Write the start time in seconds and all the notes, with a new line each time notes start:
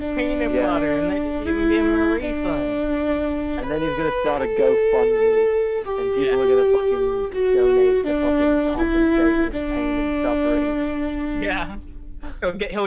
0.00 D4
1.45 E4
2.21 D4
3.63 B4
4.38 A4
5.84 G4
7.32 F#4
8.04 D4
8.77 E4
9.52 D4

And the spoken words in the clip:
peanut Yeah. butter, and they didn't even give him a refund." And then he's gonna start a GoFundMe, and people Yeah. are gonna fucking donate to fucking compensate his pain and suffering. Yeah, he'll get he'll